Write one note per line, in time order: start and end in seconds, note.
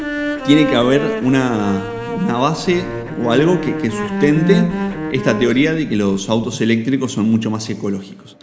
0.00 0.39 D4
0.39 0.80 C4
0.82 1.23 A3
1.23 2.64 A#3
2.64 3.05 A#2
3.09 3.88 D#3
3.88 4.09 G#3
4.09 4.29 G3
4.34 4.70 F3
4.70 4.91 G3
4.94 5.14 D#3
5.14 5.55 G#3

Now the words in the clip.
tiene que haber una, base o algo que, que, sustente esta teoría de que los autos eléctricos son mucho más ecológicos.